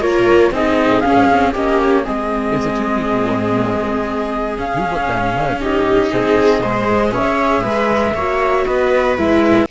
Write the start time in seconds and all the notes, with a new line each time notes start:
0.00 A#3 F4 A#4 C#5
0.51 C4 D#4 G#4 D#5
1.01 C#4 F5
1.31 C4
1.52 A#3 C#4 G4 D#5
1.82 C#5
2.03 G#3 C4 G#4 D#5
4.57 C#4 F5
5.60 D#4 G4 D#5
6.10 C4 G#4
6.61 G#3 G#4 C5
7.11 C#4 C#5 E5
7.61 G#3 B4
8.14 A#3 F#4 C#5
8.65 B3 B4 D#5
9.17 G#3 E4 E5